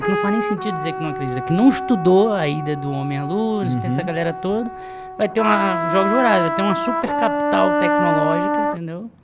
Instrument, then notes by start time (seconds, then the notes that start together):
trombone
0.01 G#4
0.57 F#4
5.37 E4
7.07 D4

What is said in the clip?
Que não faz nem sentido dizer que não acredita. Que não estudou a ida do homem à lua, tem essa galera toda. Vai ter uma, jogos vorazes, vai ter uma super capital tecnológica, entendeu?